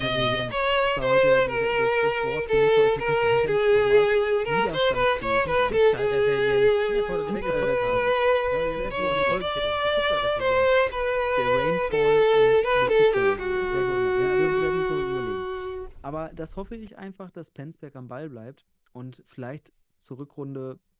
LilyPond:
\new Staff \with { instrumentName = "violin" } { \time 4/4 \tempo 4 = 121 dis''4 cis''4 c''4 ais'4~ | ais'4 a'4 ais'4 gis'4~ | gis'4 ais'8 c''8 b'8 cis''8 b'8 a'8 | gis'2. b'4~ |
b'2 cis''4 d''4~ | d''4 c''4 b'2 | a'4. b'8 a'8 g'8 fis'4~ | fis'1 | }